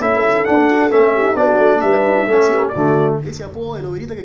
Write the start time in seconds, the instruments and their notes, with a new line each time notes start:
0.00 tuba C#4, trombone E4, horn A4, trumpet E5
0.44 trombone D4, tuba D4, trumpet F#5
0.90 tuba A3, trombone C#4, trumpet E5
1.13 horn G4
1.35 tuba B3, trombone D4, horn F#4, trumpet D5
1.58 tuba A3
1.81 tuba G3, horn B4, trumpet E5
2.26 tuba A3, trombone C#4, horn A4
2.49 horn G4
2.68 horn F#4, trumpet D5
2.75 tuba D3, trombone A3